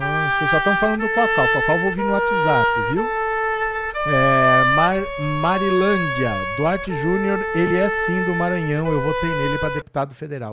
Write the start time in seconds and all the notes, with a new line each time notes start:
0.00 G4
0.98 A4
1.97 A#4
2.96 A4
3.93 D5
4.90 C#5
6.89 A4
8.83 B4